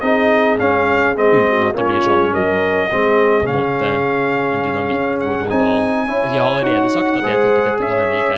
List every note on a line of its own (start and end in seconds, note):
0.00 0.59 C4
0.00 0.58 D#4
0.00 1.45 G#4
0.00 0.58 D#5
0.58 1.15 C#4
0.58 1.16 C#4
0.58 1.16 F5
1.15 1.74 G#3
1.15 1.73 C4
1.15 1.75 D#5
1.47 1.74 F#4
1.74 2.03 A#3
1.74 2.89 C#4
1.74 2.31 F4
1.74 2.34 C#5
2.04 2.33 G#3
2.31 2.90 F#3
2.31 2.88 A#4
2.31 3.46 D#5
2.91 3.47 G#3
2.91 3.43 C4
2.91 6.05 G#4
3.43 4.90 C#3
3.43 5.45 C#4
3.43 5.19 F5
4.90 5.47 C#4
5.19 5.48 F#5
5.49 6.07 C4
5.49 6.07 D#4
5.49 6.63 G#5
6.05 6.62 C#4
6.05 6.62 E4
6.05 7.21 C#5
6.62 7.19 D#4
6.62 7.19 F#4
6.62 7.78 F#5
7.21 7.79 G#3
7.21 8.36 G#4
7.21 7.78 C5
7.79 8.36 C#4
7.79 8.36 C#5
7.79 8.36 E5